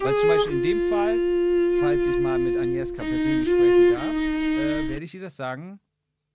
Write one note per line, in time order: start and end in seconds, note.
0.00 0.48 G#4
0.49 2.97 F4
3.00 3.46 D#4
3.46 3.95 F4
3.96 4.96 D#4